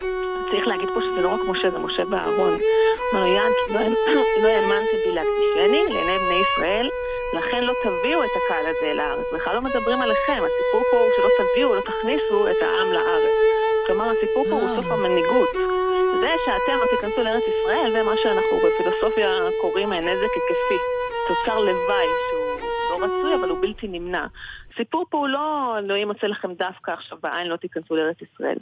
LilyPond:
\new Staff \with { instrumentName = "violin" } { \time 4/4 \tempo 4 = 81 fis'2. gis'8 a'8 | b'4 a'2 gis'4 | cis''4 b'2.~ | b'4 cis''4 b'2 |
a'1 | b'4 fis'4 b'4 a'4~ | a'2. b'4~ | b'8 ais'8 b'4. ais'8 fis'4 | }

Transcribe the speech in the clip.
צריך להגיד פה שזה לא רק משה, זה משה ואהרון. אומר לו, יען, לא, לא האמנתם בי להקדישני לעיני בני ישראל, לכן לא תביאו את הקהל הזה אל הארץ. בכלל לא מדברים עליכם, הסיפור פה הוא שלא תביאו, לא תכניסו את העם לארץ. כלומר, הסיפור פה הוא אה. סוף המנהיגות. זה שאתם לא תיכנסו לארץ ישראל, זה מה שאנחנו בפילוסופיה קוראים אה, נזק היקפי. תוצר לוואי שהוא לא רצוי, אבל הוא בלתי נמנע. סיפור פה הוא לא אלוהים יוצא לכם דווקא עכשיו בעין, לא תיכנסו לארץ ישראל.